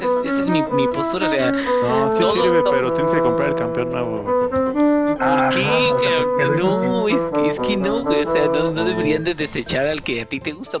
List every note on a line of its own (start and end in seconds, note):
0.00 0.23 B3
0.23 0.46 C#4
0.46 0.69 D#4
0.69 0.92 B3
0.92 1.16 E4
1.19 1.38 D#4
1.38 1.62 C#4
1.64 1.87 B3
1.87 2.34 A3
2.35 2.82 B3
2.82 4.24 E3
4.24 4.48 B3
4.50 4.73 C4
4.73 5.18 D4
5.18 5.65 C4
5.66 6.60 B3
6.60 7.08 F#3
7.08 7.30 E3
7.30 7.54 D3
7.56 7.79 B2
7.79 8.02 C#3
8.04 8.24 D3
8.24 8.71 E3
8.74 9.22 A2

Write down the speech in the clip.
Es- esa es mi, mi postura. O sea, No, sí Todo- sirve, pero tienes que comprar el campeón nuevo, güey. ¿por Ajá, qué? o sea, no, es que, es que no, güey. O sea, no, no deberían de desechar al que a ti te gusta.